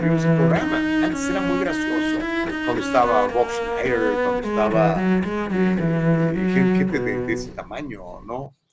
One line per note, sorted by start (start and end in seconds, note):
0.00 0.55 E3
0.59 1.12 D#4
1.12 1.66 C#4
1.66 2.20 D#4
2.20 2.48 E4
2.50 2.77 D#4
2.78 3.03 C#4
3.03 3.29 B3
3.29 3.84 A#3
3.88 4.43 B3
4.43 4.70 G#3
4.73 4.95 E3
4.95 5.23 F#3
5.24 5.50 G#3
5.50 5.77 F#3
5.79 6.34 E3
6.34 6.89 F#3
6.90 7.45 B2